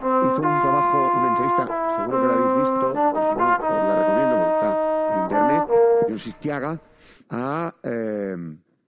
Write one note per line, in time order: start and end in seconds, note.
0.00 0.42 C4
0.42 1.68 F4
1.68 2.09 E4
2.09 2.94 C4
2.94 3.14 D4
3.14 3.35 D#4
3.38 3.60 F4
3.60 5.30 D#4
5.32 5.67 D4
5.67 6.10 A#3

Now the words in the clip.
hizo un trabajo, una entrevista, seguro que la habéis visto, y si no, os la recomiendo porque está en internet, John Sistiaga, a, eh,